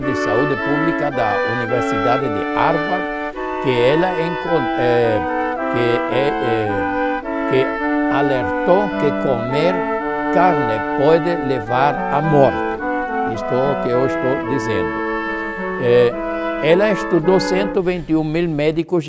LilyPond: <<
  \new Staff \with { instrumentName = "flute" } { \time 4/4 \tempo 4 = 108 d''4 e''4 g''2 | fis''2 a''2 | g''4 fis''4 e''4 fis''4 | g''4 e''4 fis''2 |
e''2 fis''2~ | fis''4 g''2 fis''4 | e''2 cis''2~ | cis''8 d''8 e''4 cis''4 b'4 | }
  \new Staff \with { instrumentName = "oboe" } { \time 4/4 a'2 d''4 e''4 | d''2 b'2~ | b'4. a'8 g'4 c''4 | b'4 a'2 b'4~ |
b'4 a'2.~ | a'4 g'8 a'8 b'4 fis'4 | b'4 gis'4 a'2~ | a'4 b'4 a'4 gis'4 | }
  \new Staff \with { instrumentName = "clarinet" } { \time 4/4 fis'4 e'4 b'4 a'4~ | a'2 fis'2 | e'4 dis'4 e'2 | d'4 e'4 d'2~ |
d'4 cis'4 d'2~ | d'4 b4 e'4 d'8 c'8 | b4 e'2. | fis'4 e'2 d'4 | }
  \new Staff \with { instrumentName = "bassoon" } { \time 4/4 d'4 cis'4 b4 cis'4 | d'2 dis'2 | e'4 b4 c'8 b8 a4 | b4 cis'4 d'4 b4 |
g4 a4 d2~ | d4 e8 fis8 g8 a8 b8 a8 | gis8 fis8 e4 a4. gis8 | fis4 gis4 a8 gis8 fis8 f8 | }
>>